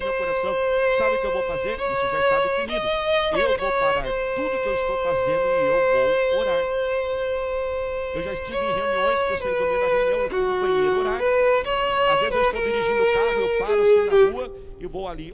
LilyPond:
\new Staff \with { instrumentName = "violin" } { \time 4/4 \tempo 4 = 134 c''1 | cis''2 dis''4. cis''16 c''16 | cis''4 c''2.~ | c''1~ |
c''2. cis''4~ | cis''4 b'2 fis'4~ | fis'4 b'4 cis''4. b'8 | ais'2~ ais'8 gis'4 g'8 | }